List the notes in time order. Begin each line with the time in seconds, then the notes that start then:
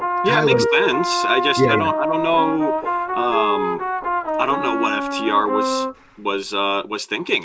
0.00 F4
0.46 A#4
0.91 F4
1.84 D#4
2.35 C#4
2.59 D#4
2.85 F4
3.08 F#4
3.31 G#4
3.79 F#4
4.04 F4
4.24 D#4
4.50 C#4
5.46 C4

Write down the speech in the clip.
yeah, Tyler, it makes sense. I just yeah, I don't yeah. I don't know um, I don't know what FTR was was uh, was thinking.